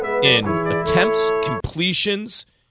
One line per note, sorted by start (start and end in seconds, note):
0.00 0.21 G#3
0.00 0.40 B3
0.00 0.20 B4
0.00 0.23 E5
0.21 0.41 F#3
0.21 0.44 A4
0.21 0.43 D5
0.44 0.82 E3
0.44 1.60 E4
0.44 0.85 G#4
0.44 0.64 C#5
0.64 0.84 D5
0.82 1.60 A3
0.82 1.60 A4
0.82 1.60 C#5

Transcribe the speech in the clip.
in attempts, completions,